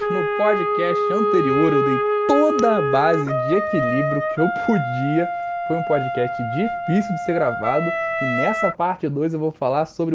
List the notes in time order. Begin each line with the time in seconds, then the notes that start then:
0.00 G#4
3.27 D#5
4.36 F5
7.63 E5